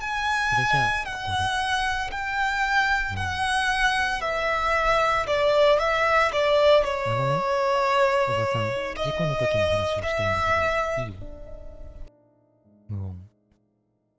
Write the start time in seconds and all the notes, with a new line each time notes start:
0.00 G#5
1.05 F#5
2.11 G5
3.16 F#5
4.21 E5
5.26 D5
5.79 E5
6.32 D5
6.84 C#5
8.96 D#5
10.02 E5